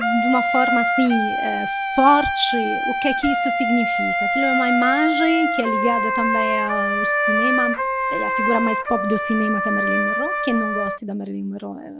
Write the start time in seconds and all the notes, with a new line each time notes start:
0.00 F5
1.09 G5
3.22 F5
5.64 C5
6.68 D5
7.77 C5
8.85 D5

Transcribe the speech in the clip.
de uma forma assim é, forte o que é que isso significa. Aquilo é uma imagem que é ligada também ao cinema, é a figura mais pop do cinema que é Marilyn Monroe. Quem não gosta da Marilyn Monroe,